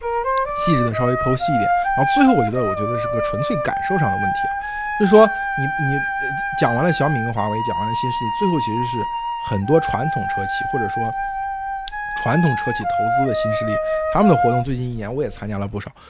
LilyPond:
\new Staff \with { instrumentName = "flute" } { \time 4/4 \tempo 4 = 131 ais'8 c''8 d''4 dis''4 f''4 | g''4 f''8 dis''8 d''2 | g''2 gis''4 g''4~ | g''1 |
ais''1~ | ais''4 g''2.~ | g''2 gis''2 | f''4 dis''2 f''4 | }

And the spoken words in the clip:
细致的稍微剖析一点，然后最后我觉得，我觉得是个纯粹感受上的问题啊，就是说你你讲完了小米跟华为，讲完了新势力，最后其实是很多传统车企或者说传统车企投资的新势力，他们的活动最近一年我也参加了不少，